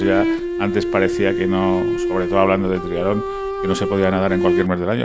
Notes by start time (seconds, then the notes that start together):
0.00 E4
0.38 F4
2.75 G4
4.27 F4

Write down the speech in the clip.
Ya antes parecía que no, sobre todo hablando de triatlón, que no se podía nadar en cualquier mes del año.